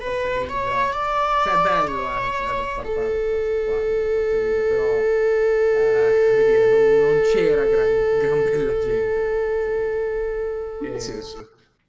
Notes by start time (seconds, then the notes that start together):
0.00 B4
0.49 C#5
0.93 D5
1.87 C#5
2.84 A4